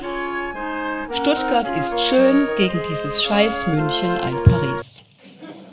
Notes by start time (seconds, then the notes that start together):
0.00 C#3 F4 C#5 G#5
0.52 G#3 D#4 C5
1.07 A#3 C#4 A#4 F#5
1.33 C4 D#4
1.60 C#4 F4 G#4 F5
1.90 A#3 C#5
2.16 F#3 A#4 D#5
2.45 D#3
2.67 G#3 G#4 C5
3.23 C#3 C#5 F5
3.75 A3 F4 C5
4.29 A#3 A#4 C#5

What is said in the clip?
Stuttgart ist schön, gegen dieses Scheiß München ein Paris.